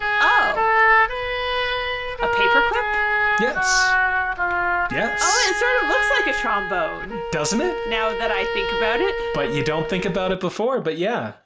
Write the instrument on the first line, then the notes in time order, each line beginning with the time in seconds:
oboe
0.00 G#4
0.55 A4
1.09 B4
2.18 A#4
2.73 G#4
3.54 F#4
4.37 F4
4.89 G#4
7.10 A#4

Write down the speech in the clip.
Oh. A paperclip? Yes. Yes. Oh, it sort of looks like a trombone. Doesn't it? Now that I think about it. But you don't think about it before, but yeah.